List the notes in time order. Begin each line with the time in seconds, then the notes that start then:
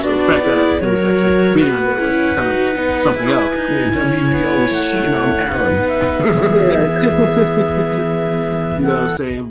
0.00 B3 D4 F#4 D5
0.41 E4 G#4
0.80 F#3 F#4 A#4 C#5
1.58 B3 B4 F#5
1.98 C#4 E4
2.38 D#4 F#4
2.73 B3 D#4
3.14 E4 G#5
3.55 D#4
3.92 C#4 C#5
4.32 B3
4.69 A3 F#5
5.49 B3 D#4 B4
5.88 E5
6.25 E3 B3 G#4
8.82 A4 F#5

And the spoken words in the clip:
So the fact that it was actually competing on there was kind of something else. Yeah, WBO was cheating on Aram. you know what I'm saying?